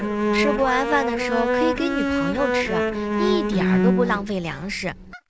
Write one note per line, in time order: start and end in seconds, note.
0.00 0.59 G#3
0.59 1.17 A#3
1.17 1.76 B3
1.76 2.35 C#4
2.36 2.65 B3
2.66 2.93 A3
2.93 3.52 G#3
3.54 4.13 F#3